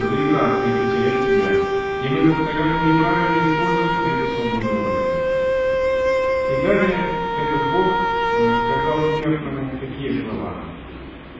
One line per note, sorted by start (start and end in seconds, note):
0.00 2.30 G4
2.30 4.60 A#4
4.62 6.92 C5
6.92 9.23 A#4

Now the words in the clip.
заиграться и потерять себя. И мы постоянно неправильно используем эту свободу воли. И далее этот Бог э, сказал смертному такие слова.